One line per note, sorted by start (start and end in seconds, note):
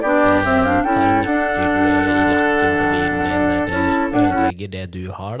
0.00 0.43 B3
0.00 0.44 D4
0.00 0.83 G4
0.00 0.41 D5
0.44 0.84 C4
0.44 0.65 C4
0.44 0.63 E5
0.63 0.85 D4
0.63 0.83 F5
0.83 1.24 C#4
0.83 1.26 E4
0.83 4.50 A4
0.83 1.24 G5
1.24 2.05 D4
1.24 3.71 D4
1.24 3.67 F#5
2.05 3.27 D3
3.28 3.69 D4
3.67 4.11 C#4
3.67 4.12 E4
3.67 4.08 A5
4.11 4.32 D4
4.11 4.28 D4
4.11 4.50 F#5
4.28 4.49 C#4
4.28 4.50 E4